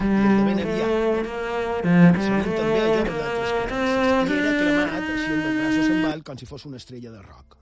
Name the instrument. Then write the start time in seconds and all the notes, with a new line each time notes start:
cello
0.00 G3
0.63 A3
1.24 A#3
1.83 F3
2.16 G3
2.44 A3
3.07 A#3
3.69 C4
4.27 D4
4.88 D#4